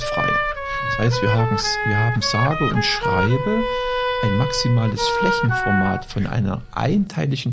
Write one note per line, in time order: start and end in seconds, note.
0.00 0.55 D5
0.55 1.10 C#5
1.10 1.37 B4
1.37 1.62 A4
1.62 2.17 G#4
2.21 2.48 C#5
2.50 2.73 D#5
2.73 3.01 G#4
3.01 3.29 A#4
3.29 4.94 B4
4.96 5.48 A#4
5.48 6.04 F#4